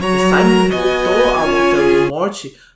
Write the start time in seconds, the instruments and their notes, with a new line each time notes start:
0.00 cello F#3, viola F#4, violin C#5 A#5
0.36 violin A#4
0.70 cello B3, violin D#5 G#5
1.42 cello C#4, viola F4, violin C#5
1.77 violin G#4